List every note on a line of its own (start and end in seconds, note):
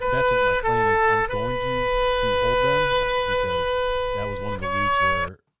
0.00 0.63 B4
0.63 1.29 A4
1.29 4.58 B4
4.61 5.27 C#5